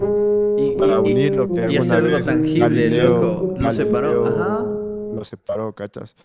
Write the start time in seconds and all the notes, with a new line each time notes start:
0.00 G#3
0.76 G3
1.48 F3
2.25 D#3
2.99 F3
3.39 F#3
3.75 G#3